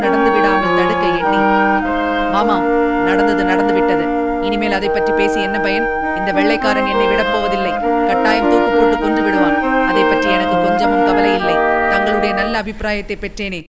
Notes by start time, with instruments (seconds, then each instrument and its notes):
0.00 bassoon A#3, clarinet C#4, oboe C#5, flute G5
0.31 clarinet D#4
0.59 bassoon F3, clarinet F4, flute G#5
1.19 bassoon G3, clarinet D#4, oboe A#4, flute G5
1.81 bassoon G#3, oboe C5, flute F5
2.38 bassoon A#3, clarinet D4, oboe A#4
4.81 bassoon D#3, clarinet D#4, flute G5
6.00 bassoon D#4
6.32 bassoon D4
6.59 bassoon C4, oboe C5
6.92 bassoon A#3
7.22 bassoon G#3, flute F5
7.80 bassoon A#3, clarinet D4, oboe A#4
8.09 bassoon C4, clarinet D#4
8.40 bassoon D4, clarinet F4
8.67 bassoon A#3, clarinet D4
8.99 bassoon D#4, clarinet D#4, flute G5
9.33 bassoon D4
9.61 bassoon C4, oboe C5
9.92 bassoon A#3
10.22 bassoon G#3, flute F5
10.50 bassoon F3
10.79 bassoon A#3, clarinet D4, oboe A#4
11.11 oboe G#4
11.39 bassoon D#3, clarinet A#3, oboe G4, flute D#5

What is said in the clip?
நடந்துவிடாமல் தடுக்க எண்ணி மாமா நடந்தது நடந்துவிட்டது இனிமேல் அதை பற்றி பேசி என்ன பயன்? இந்த வெள்ளைக்காரன் என்னை விடப்போவதில்லை கட்டாயம் தூக்கு போட்டு கொன்று விடுவான். அதை பற்றி எனக்கு கொஞ்சமும் கவலை இல்லை. தங்களுடைய நல்ல அபிப்பிராயத்தை பெற்றேனே.